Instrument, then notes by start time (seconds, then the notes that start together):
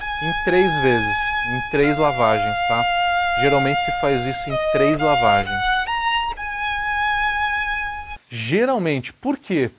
violin
0.00 G#5
1.82 F5
4.50 D#5
4.98 F5
5.45 F#5
5.86 A#5
6.36 G#5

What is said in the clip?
em três vezes, em três lavagens, tá? Geralmente se faz isso em três lavagens. Geralmente, por quê?